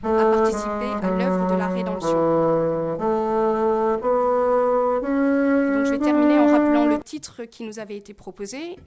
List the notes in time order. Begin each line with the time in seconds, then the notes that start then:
0.03 A3
0.51 G#3
1.00 F#3
2.00 E3
2.98 A3
4.01 B3
5.01 C#4
5.99 D4